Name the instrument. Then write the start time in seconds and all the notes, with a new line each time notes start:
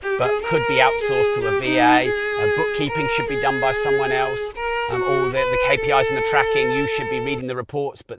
violin
0.02 G4
0.22 G#4
0.41 A#4
1.00 G#4
1.42 G4
1.65 D#4
2.03 G#4
2.88 A#4
3.28 G#4
4.55 A#4
4.91 F#4
5.35 B4
5.75 A4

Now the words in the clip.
but could be outsourced to a VA. Uh, bookkeeping should be done by someone else. Um, or the, the KPIs and the tracking, you should be reading the reports, but